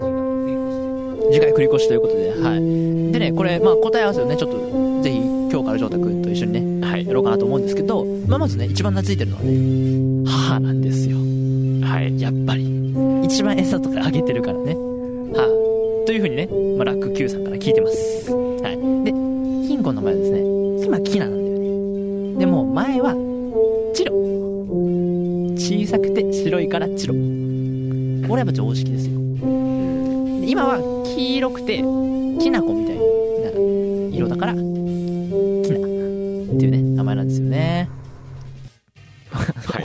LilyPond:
\new Staff \with { instrumentName = "tuba" } { \time 4/4 \tempo 4 = 51 c'4 a4 e4 a8 b8 | c'4 f4 g4 g,4 | c2. c'4 | b4 a4 g4 a8 b8 |
c'4 g2 c'8 b8 | a8 g8 f4 g4 c4~ | c4 c'4 b4 c'8 e'8 | a8 g8 f4 g4 c4 | }